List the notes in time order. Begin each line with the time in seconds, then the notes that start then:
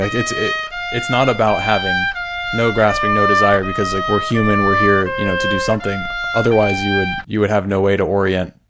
0.00 D#5
0.70 F5
1.47 G5
2.14 F5
2.87 D5
3.61 D#5
4.34 D5
5.04 C5
5.79 F5
6.50 G5